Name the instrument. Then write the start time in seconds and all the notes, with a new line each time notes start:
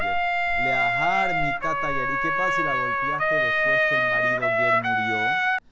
trumpet
0.00 F5
1.61 C#5
3.19 D#5
4.41 E5
4.83 F#5